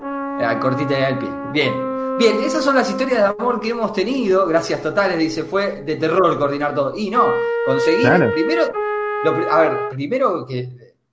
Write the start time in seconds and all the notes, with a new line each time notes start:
0.00 C#4
1.63 C4
3.19 G#4
7.12 A#4
8.73 G#4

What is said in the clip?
eh, cortita y al pie. Bien. Bien, esas son las historias de amor que hemos tenido. Gracias totales, dice, fue de terror coordinar todo. Y no, conseguir Claro. primero, lo, a ver, primero que